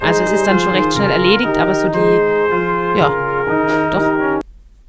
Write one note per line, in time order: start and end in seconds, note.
0.00 0.25 G#3
0.00 0.49 D#4
0.00 1.44 G#4
0.00 0.95 C5
0.25 0.49 G3
0.49 0.70 F3
0.49 1.42 F4
0.70 0.94 D#3
0.95 1.43 C#3
0.95 1.91 A#4
1.42 1.91 D#3
1.42 2.50 D#4
1.42 1.92 G4
1.92 2.51 G#3
1.92 3.95 G#4
1.92 3.01 C5
2.50 2.99 F3
2.50 3.46 F4
2.99 3.47 C#3
2.99 4.41 A#4
3.48 3.96 D#3
3.48 4.19 D#4
3.95 4.41 D#4
3.95 4.41 G4
4.19 4.41 C#4